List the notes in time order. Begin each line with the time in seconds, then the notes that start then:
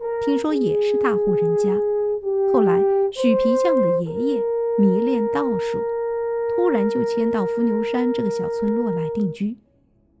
0.00 A#4
0.48 G#4
2.21 G4
3.15 C5
4.06 A#4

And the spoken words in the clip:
听说也是大户人家。后来许皮匠的爷爷迷恋道术。突然就迁到伏牛山这个小村落来定居。